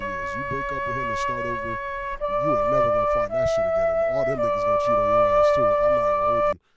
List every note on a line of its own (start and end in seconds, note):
0.00 2.18 C#5
2.19 3.28 D5
3.28 4.37 E5
4.37 6.53 D5